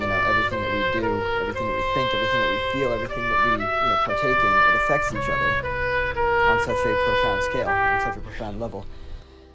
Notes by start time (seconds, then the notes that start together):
0.00 D5
0.51 C5
1.02 A#4
1.55 C5
3.09 D5
3.58 E5
4.08 D5
5.14 C#5
5.63 B4
6.15 A#4
6.68 B4
7.65 G4